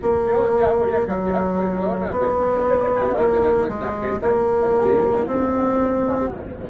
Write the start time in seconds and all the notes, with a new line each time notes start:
0.02 A#3
1.07 F#3
2.11 B3
3.17 A#3
3.67 G#3
4.21 A#3
5.26 C4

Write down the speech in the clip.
Dios, ya voy a cambiar, perdóname. Además de ver nuestra jeta, ¿sí?